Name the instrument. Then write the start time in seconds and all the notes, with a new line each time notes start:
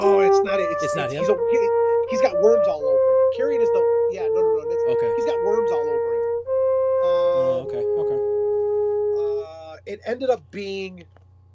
horn
0.01 G4
0.46 D5
1.17 C5
1.38 A#4
2.07 C5
2.30 D5
2.79 C5
3.34 A#4
4.16 A4
4.62 A#4
6.45 C5
7.62 G#4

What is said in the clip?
no, it's not it. It's, It's not He's, a, he, he's got worms all over him. Carrion is the yeah no no no. That's, Okay. He's got worms all over him. Um, Oh, okay. Okay. uh, it ended up being